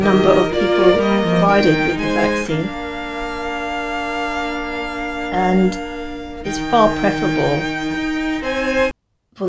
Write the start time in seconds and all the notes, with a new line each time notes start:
0.00 D#3 G4 A#4 D#5
0.51 A#3 F4 D5
0.98 G3 A#3 D#5
1.23 F3
1.47 D#3 D#4 G5
1.96 G#3 C5 G#5
2.48 A#3 D4 A#4 F5
6.43 D#3 D#4 G5
7.94 D#4
8.41 C4 C5 G#5